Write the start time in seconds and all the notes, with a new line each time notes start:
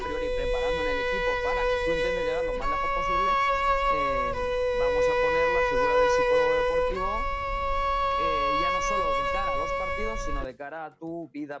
0.00 B4
2.62 C#5
4.33 B4
6.95 C#5